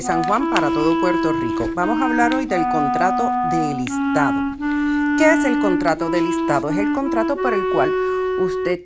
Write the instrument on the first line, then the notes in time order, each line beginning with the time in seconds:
clarinet
0.00 B3
0.36 E4
1.77 D#4
2.46 B3
3.85 C#4
4.58 D4
5.96 E4
6.63 D4
7.01 E4
7.34 F#4